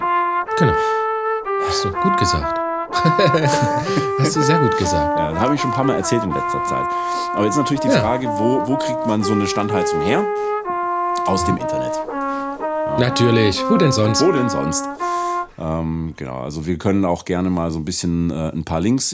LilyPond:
\new Staff \with { instrumentName = "trombone" } { \time 4/4 \tempo 4 = 124 f'4 a'2 g'4 | f'4 e'4 f'4 d'4 | g'4 a'4 d'4 e'8 f'8 | g'8 e'8 f'2. |
dis'4 d'4 dis'4 g'4 | gis'2 f'2 | dis'4 cis'4 dis'4 cis'4 | c'4 cis'2 f'4 | }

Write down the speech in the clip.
Genau. Hast du gut gesagt. Hast du sehr gut gesagt. Ja, das habe ich schon ein paar Mal erzählt in letzter Zeit. Aber jetzt natürlich die ja. Frage, wo, wo kriegt man so eine Standheizung her? Aus dem Internet. Ja. Natürlich. Wo denn sonst? Wo denn sonst? Ähm, genau, also wir können auch gerne mal so ein bisschen äh, ein paar Links